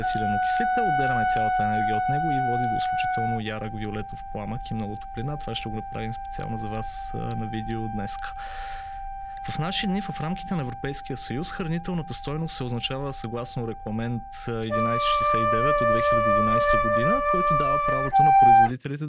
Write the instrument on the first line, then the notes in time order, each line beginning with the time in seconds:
flute
0.00 F#5
3.39 G5
14.70 D5
18.11 G5